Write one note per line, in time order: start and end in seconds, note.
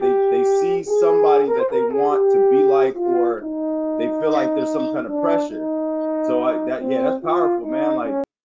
0.00 0.84 G4
0.86 1.47 G#4
1.47 1.58 A#4
1.58 1.69 C5
1.71 1.91 A#4
1.91 2.08 G#4
2.08 2.93 G4
2.95 3.37 F4
3.41 5.07 D#4
5.07 5.49 D4
5.49 6.76 D#4
6.78 7.21 C4
7.22 7.62 F4
7.62 8.02 D#4
8.02 8.24 C#4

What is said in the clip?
They they see somebody that they want to be like, or they feel like there's some kind of pressure. So I that yeah, that's powerful, man. Like,